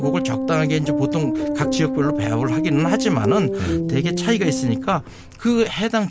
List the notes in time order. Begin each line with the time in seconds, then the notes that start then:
0.00 C4
0.84 D4
1.17 D#4
1.39 D4
1.62 C4
2.02 D4
2.41 D#4
2.81 C4
3.22 G3
3.66 E3
4.02 F3
4.42 C4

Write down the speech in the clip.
그걸 적당하게 이제 보통 각 지역별로 배합을 하기는 하지만은 네. 되게 차이가 있으니까 그 해당